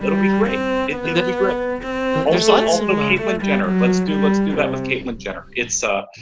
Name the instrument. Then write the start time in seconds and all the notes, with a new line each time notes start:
cello
0.00 G3
0.47 C4
0.90 B3
1.82 C4
2.27 A3
2.71 G#3
3.17 A3
3.41 G3
3.65 F#3
4.07 G3
4.54 C3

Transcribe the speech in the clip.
It'll be great. It, it'll be great. There's Also, also of uh, Caitlyn Jenner. Let's do let's do that with Caitlyn Jenner. It's uh,